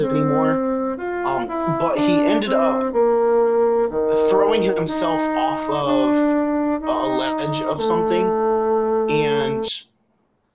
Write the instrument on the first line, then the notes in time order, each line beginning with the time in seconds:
bassoon
0.00 C4
0.97 F4
1.48 E4
1.94 D4
2.46 C4
2.93 A#3
3.90 D#3
4.87 D#4
5.85 D4
6.80 D#4
7.76 A3